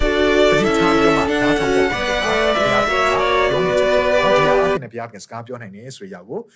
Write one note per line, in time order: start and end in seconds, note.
0.00 0.63 D4
0.00 0.61 F#4
0.00 1.90 A4
0.00 0.63 D5
0.61 1.28 C#4
0.61 1.25 E4
0.61 1.27 E5
1.26 1.58 D4
1.26 2.53 F#5
1.58 1.89 C#4
1.58 1.89 F#4
1.89 2.23 B3
1.89 2.85 B4
1.89 2.86 D5
2.23 2.55 A3
2.53 2.87 G#3
2.53 3.17 E5
2.87 3.51 A#3
2.87 4.14 F#4
2.87 3.51 C#5
3.18 4.77 D5
3.51 4.77 B3
3.51 4.77 B4
4.14 4.77 G4